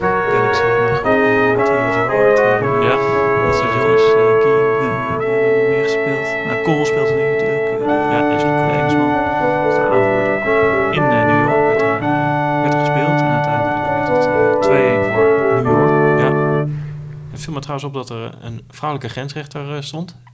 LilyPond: <<
  \new Staff \with { instrumentName = "trumpet" } { \time 4/4 \tempo 4 = 115 cis''2 dis''4 e''4 | dis''4 cis''2.~ | cis''2 e''2~ | e''2. fis''4~ |
fis''2. e''4~ | e''4 d''4 e''4 fis''4~ | fis''1 | e''2 d''2 | }
  \new Staff \with { instrumentName = "horn" } { \time 4/4 ais'2 gis'4. ais'8 | c''4 gis'2 a'4~ | a'1~ | a'1~ |
a'2 b'2 | a'1~ | a'2. b'4~ | b'4 a'8 g'8 fis'2 | }
  \new Staff \with { instrumentName = "trombone" } { \time 4/4 fis'2 dis'4 cis'4 | gis'8 fis'8 e'2.~ | e'2 cis'2~ | cis'2. d'4~ |
d'1 | cis'4 d'4. cis'8 d'4~ | d'1~ | d'4 cis'4 a2 | }
  \new Staff \with { instrumentName = "tuba" } { \time 4/4 fis8 gis8 ais4 c'4 cis'4 | gis4 cis4 cis'8 b8 a4~ | a1~ | a2. d'4 |
d4 d'8 cis'8 b8 a8 g4 | a8 g8 fis8 d8 a4 d4~ | d2 d'8 cis'8 b8 a8 | g4 a4 d2 | }
>>